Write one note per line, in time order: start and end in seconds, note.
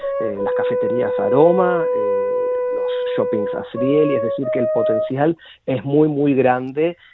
0.00 0.34 C#5
0.35 3.73 B4
3.73 4.41 C#5
4.42 5.10 D#5